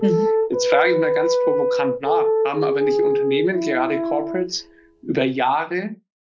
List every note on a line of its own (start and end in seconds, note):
0.00 0.50 A4
0.52 2.02 B4
2.02 2.52 A4
2.52 3.50 G#4
3.50 4.50 E4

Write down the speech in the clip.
Mhm. Jetzt frage ich mal ganz provokant nach, haben aber nicht Unternehmen, gerade Corporates, über Jahre